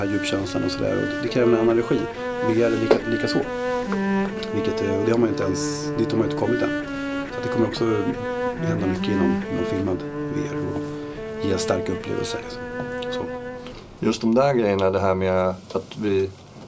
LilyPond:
\new Staff \with { instrumentName = "cello" } { \time 4/4 \tempo 4 = 140 d'4 cis'4 d'4 a4 | ais4 b4 cis'4 d'4 | b4 g4 a2 | d2. d'4 |
cis'4 b4 ais4 b4 | e8 fis8 g4 a4 d4~ | d2 a2 | ais4 b2. | }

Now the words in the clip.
här djupkänslan och sådär. Det kräver en annan regi. VR är lika, lika så. Vilket, eh, och det har man inte ens, dit har man inte kommit än. Så att det kommer också hända mycket inom, inom filmad VR och ge starka upplevelser. Liksom. Så. Just de där grejerna, det här med att vi